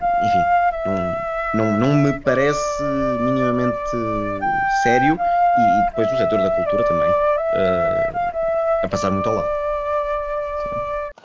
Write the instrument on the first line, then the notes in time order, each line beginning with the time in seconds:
flute
0.00 F5
0.71 E5
2.24 D5
4.40 G5
5.16 F5
5.92 E5
6.66 D5
7.37 E5
8.13 F5
8.32 E5
8.90 D5